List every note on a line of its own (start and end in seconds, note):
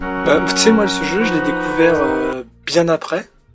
0.00 1.16 F#3
0.00 1.15 C#4
0.00 2.33 F#4
0.00 1.18 A#4
1.16 1.75 F3
1.16 2.33 D#4
1.16 2.33 B4
1.75 2.33 D#3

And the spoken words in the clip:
Bah, tu sais, moi, ce jeu, je l'ai découvert euh, bien après